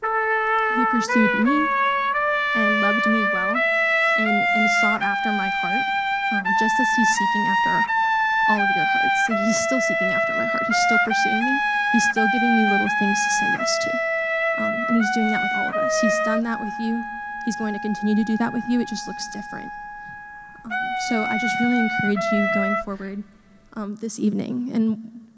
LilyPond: \new Staff \with { instrumentName = "trumpet" } { \time 4/4 \tempo 4 = 84 a'4. b'8 cis''4 d''4~ | d''4 e''4 f''4 g''4~ | g''4 a''4 ais''4 a''4 | g''4 e''2 f''8 g''8 |
gis''4 g''4 gis''4 e''4~ | e''4 fis''4 dis''4 gis''4~ | gis''1~ | gis''4 fis''2 e''4 | }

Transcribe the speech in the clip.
He pursued me and loved me well and, and sought after my heart, um, just as he's seeking after all of your hearts. He's still seeking after my heart. He's still pursuing me. He's still giving me little things to say yes to. Um, and he's doing that with all of us. He's done that with you. He's going to continue to do that with you. It just looks different. Um, so I just really encourage you going forward um, this evening and